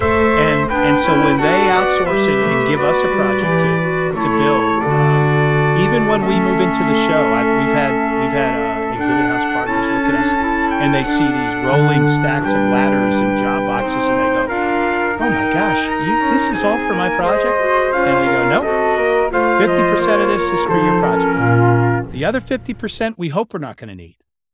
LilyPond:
<<
  \new Staff \with { instrumentName = "trumpet" } { \time 4/4 \tempo 4 = 87 e''4 g''4 fis''4 e''4 | d''2 cis''4 d''4~ | d''4 e''2.~ | e''4 fis''4 a''4. g''8 |
fis''2 g''2~ | g''4 f''4 g''4 ais''4 | gis''4 dis''4 f''4 dis''4 | f''8 dis''8 cis''4 c''8 ais'4. | }
  \new Staff \with { instrumentName = "flute" } { \time 4/4 c''4 b'4 a'8 d''8 b'4~ | b'2 a'2~ | a'1~ | a'1~ |
a'2 b'2 | c''4 ais'2. | gis'8 ais'8 c''4. ais'8 a'8 ais'8 | c''4. ais'8 a'4 f'4 | }
  \new Staff \with { instrumentName = "clarinet" } { \time 4/4 a'4 d'8 e'8 fis'4 g'4 | fis'4 g'8 fis'8 e'4 fis'4~ | fis'4 cis'2.~ | cis'4 d'4 e'8 d'8 e'4 |
d'1 | dis'4 f'4 dis'2~ | dis'4 gis'8 fis'8 f'4 fis'4 | f'2 dis'8 cis'4. | }
  \new Staff \with { instrumentName = "double bass" } { \time 4/4 a4 b8 cis'8 d'8 b8 g8 a8 | b8 g8 e4 a4 d4~ | d4 a2.~ | a4 d'4 cis'2 |
d'4 d4 g2 | c'4 d'4 dis'4. cis'8 | c'8 ais8 gis4 cis'4 c'8 ais8 | a8 f8 ais4 f4 ais,4 | }
>>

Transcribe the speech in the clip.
and and so when they outsource and, and give us a project to to build, um, even when we move into the show, I've we've had we've had uh, exhibit house partners look at us and they see these rolling stacks of ladders and job boxes and they go, "Oh my gosh, you this is all for my project?" And we go, "No, fifty percent of this is for your project. The other fifty percent we hope we're not going to need,